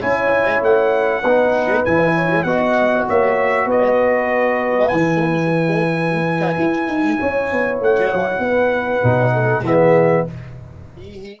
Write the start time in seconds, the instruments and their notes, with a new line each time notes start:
0.00 tuba C#4, trombone E4, horn C#5, trumpet G#5
0.61 tuba A3, trumpet F#5
1.21 tuba B3, trombone D#4, horn B4
1.85 tuba E3, trombone E4, trumpet G#5
2.14 horn C#5
2.43 tuba B3, trombone F#4, horn D#5, trumpet F#5
3.08 tuba A#3, horn C#5, trumpet E5
3.65 tuba B3, horn B4, trumpet D#5
4.87 tuba E3, trombone E4, trumpet G#5
6.57 tuba E4
6.87 tuba D#4
7.19 tuba C#4, horn C#5
7.51 tuba B3
7.80 tuba A3, trumpet F#5
8.13 tuba F#3
8.38 tuba B3, horn B4
9.02 tuba B2, trombone D#4
9.33 horn A4
9.62 tuba E3, trombone B3, horn G#4, trumpet E5